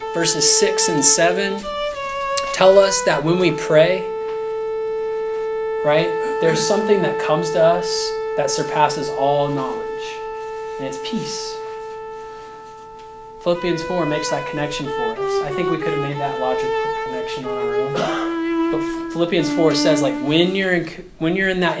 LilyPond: \new Staff \with { instrumentName = "violin" } { \time 4/4 \tempo 4 = 93 a'2~ a'8 d''8 cis''4 | b'4 a'2.~ | a'1~ | a'1~ |
a'1~ | a'4 b'2 a'8 g'8 | fis'8 gis'8 a'2 gis'4 | e'2 d'2 | }